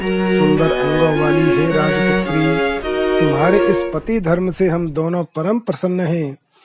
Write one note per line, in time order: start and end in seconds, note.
0.00 0.57 F#3
0.00 1.12 F#4
0.00 0.57 A#4
0.00 0.56 A#5
0.57 1.15 B3
0.57 1.13 D#5
0.57 1.68 G#5
1.13 1.71 C#4
1.13 1.68 F4
1.13 2.83 C#5
1.68 2.24 F#3
1.68 2.24 A#4
1.68 2.24 F#5
2.24 2.80 C#4
2.24 2.82 G#4
2.24 2.81 F5
2.81 3.37 D#4
2.81 3.38 F#4
2.81 3.95 A#4
2.81 3.37 D#5
3.39 3.96 A#3
3.39 3.96 F4
3.39 3.95 C#5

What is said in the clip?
सुंदर अंगों वाली हे राजपुत्री, तुम्हारे इस पति धर्म से हम दोनों परम प्रसन्न हैं।